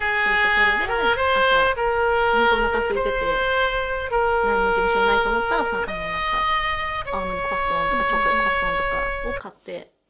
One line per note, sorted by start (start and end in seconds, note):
0.00 0.88 G#4
0.88 1.16 A#4
1.16 1.75 C5
1.76 2.94 A#4
2.95 4.10 C5
4.10 5.87 A#4
5.87 7.04 D#5
7.05 9.40 C#5